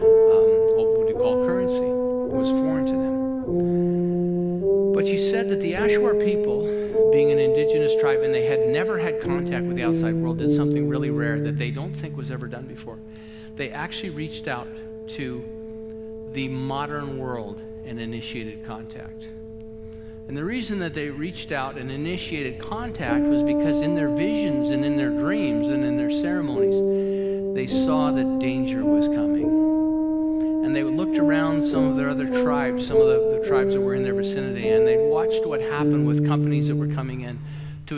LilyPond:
\new Staff \with { instrumentName = "tuba" } { \time 4/4 \tempo 4 = 52 a4 b4 c'4 f4 | g4 gis4 a2 | f8 e8 d4 a2~ | a1~ |
a1 | d'2. g4 | c'4 d'8 dis'4. d'8 c'8 | b8 a8 g4 a4 d4 | }